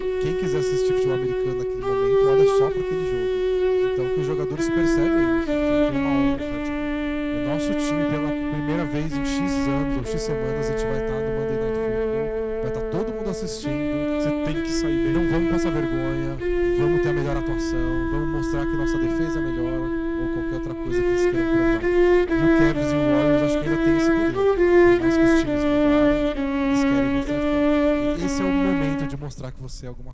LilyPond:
\new Staff \with { instrumentName = "viola" } { \time 4/4 \tempo 4 = 66 fis'2 g'4 fis'4~ | fis'4 e'4 d'8 cis'8 d'4~ | d'2 cis'4 a4~ | a2. d'4 |
e'2 f'4 e'4~ | e'2. f'8 e'8 | f'8 e'8 d'4 e'8. g'16 f'8 e'8 | d'4 cis'4 d'4 cis'4 | }